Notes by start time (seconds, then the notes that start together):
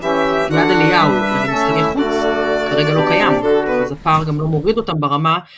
0.00 E3 C#4 G4 E5
0.49 D3 D4 F#4 F#5
0.98 G3 B4 E5
1.46 A3 C#4 A4
1.69 E4
1.94 D3 A3 F#4 D5
2.93 B2 D4 G4
3.17 C3
3.41 D3 F#4 A4
3.66 B3 B4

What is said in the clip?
יד אליהו לבין משחקי חוץ כרגע לא קיים. אז הפער גם לא מוריד אותם ברמה,